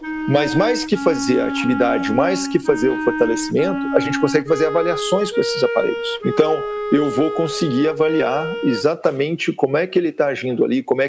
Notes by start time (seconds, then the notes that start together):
0.00 D#4
0.91 C#4
2.63 D#4
3.54 C#4
4.44 G#4
5.31 A#4
6.20 G#4
7.96 A#4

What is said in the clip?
mas mais que fazer a atividade, mais que fazer o fortalecimento, a gente consegue fazer avaliações com esses aparelhos. Então, eu vou conseguir avaliar exatamente como é que ele está agindo ali, como é